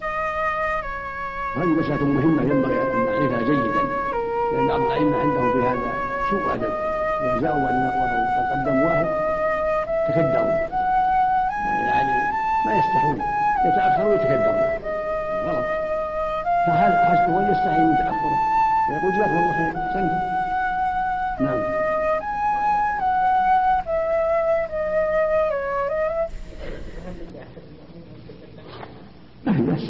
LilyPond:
\new Staff \with { instrumentName = "flute" } { \time 4/4 \tempo 4 = 73 dis''4 cis''2 c''4 | cis''4 ais'4 b'4 cis''4 | dis''4 fis''4. e''8 dis''4 | e''4 fis''4 gis''4 a''4 |
gis''8 fis''8 e''4 dis''2 | f''4 fis''4 a''4 gis''4 | fis''2 dis''4 gis''4 | fis''4 e''4 dis''4 cis''8 dis''16 e''16 | }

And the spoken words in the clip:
وهذه مسألة مهمة ينبغي أن نعرفها جيدا. لأن بعض الأئمة عندهم في هذا سوء أدب. إذا جاءوا ولنقوه قد قدموا واحد تكدروا يعني ما يستحون. يتأخر ويتكدر معه غلط. فحسبه أن يستحي من تأخره. ويقول جزاكم الله خير. أحسنتم. نعم. ما